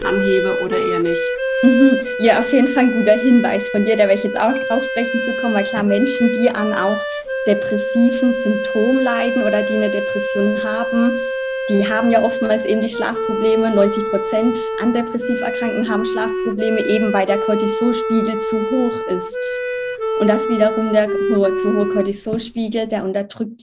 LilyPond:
\new Staff \with { instrumentName = "clarinet" } { \time 4/4 \tempo 4 = 87 b'4 a'8 b'8 c''4 b'4~ | b'2~ b'8 c''4.~ | c''8 b'4 d''4 c''4.~ | c''1~ |
c''2~ c''8. ais'16 a'4~ | a'2 b'4 fis'4 | b'4 a'2. | b'4 a'4. g'8 fis'4 | }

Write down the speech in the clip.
anhebe oder eher nicht. Mhm. Ja, auf jeden Fall ein guter Hinweis von dir, da werde ich jetzt auch drauf sprechen zu kommen, weil klar, Menschen, die an auch depressiven Symptom leiden oder die eine Depression haben, die haben ja oftmals eben die Schlafprobleme. 90 Prozent an depressiv Erkrankten haben Schlafprobleme, eben weil der Cortisolspiegel zu hoch ist. Und das wiederum der hohe, zu hohe Cortisolspiegel, der unterdrückt